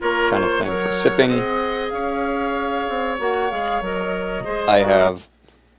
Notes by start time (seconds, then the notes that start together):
0.00 A#3 F4 A#4 C#5
0.34 C5
0.60 F#3 C#5 F#5
0.66 A#4
1.27 C4 G#4 D#5
1.89 C#4 C#5 F5
2.88 C4
3.18 A#3 F#4 F#5
3.49 G#3 G#4 F5
3.81 F#3 A#4 D#5
4.44 G#3 G#4 C5
4.79 F#4 A#4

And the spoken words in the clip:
kind of thing for sipping. I have